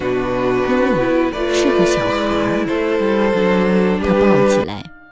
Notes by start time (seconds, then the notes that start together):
0.00 B2 D4 F#4 B4
0.65 B3
0.99 E4
1.31 A3 B4 D5
1.37 F4
1.99 G#3 E4
2.66 A3 A4 C5
2.99 G3
3.34 F#3 D4
3.98 G3 G4 B4